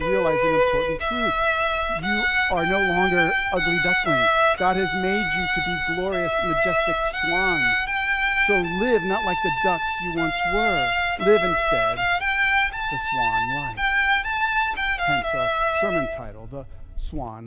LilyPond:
\new Staff \with { instrumentName = "violin" } { \time 4/4 \tempo 4 = 118 b'2 e''2 | fis''4 g''2 fis''4 | e''4 fis''2. | e''2 fis''4. g''8~ |
g''4 a''2. | f''2 e''4. f''8 | g''4 a''2 g''4 | a''4 g''8 f''8 e''2 | }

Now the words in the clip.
realize an important truth you are no longer ugly ducklings. God has made you to be glorious, majestic swans. So live not like the ducks you once were. Live instead the swan life. Hence our sermon title, The Swan